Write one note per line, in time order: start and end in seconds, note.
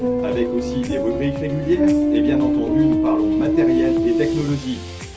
0.00 0.88 B3
0.89 1.75 C#4
1.75 2.64 D4
2.67 3.53 D#4
3.53 4.41 E4